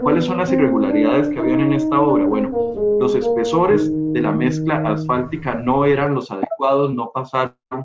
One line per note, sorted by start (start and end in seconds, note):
0.00 0.46 B3
0.46 0.90 C4
0.90 1.35 D4
1.38 2.07 D#4
2.07 2.30 D4
2.30 2.52 C4
2.52 2.75 A#3
2.75 3.21 G#3
3.21 3.67 A#3
3.70 5.07 D#3